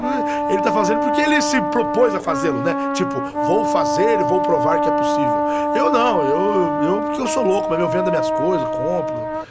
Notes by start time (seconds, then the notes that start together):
0.00 D4
2.22 C#4
3.32 D4
7.23 D#4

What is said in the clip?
porque- Ele tá fazendo porque ele se propôs a fazê-lo, né? Tipo, vou fazer e vou provar que é possível. Eu não, eu, eu porque eu sou louco, mas eu vendo minhas coisas, compro.